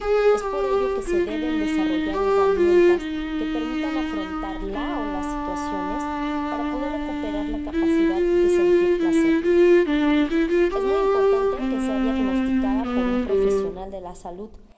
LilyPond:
\new Staff \with { instrumentName = "viola" } { \time 4/4 \tempo 4 = 140 gis'4 g'4. f'8 dis'4~ | dis'4 g'4 f'4 dis'4~ | dis'2. d'4~ | d'1~ |
d'2 e'4 f'4~ | f'4 e'4 f'4 d'4 | e'8 f'8 g'2 c'4~ | c'2 b4 g4 | }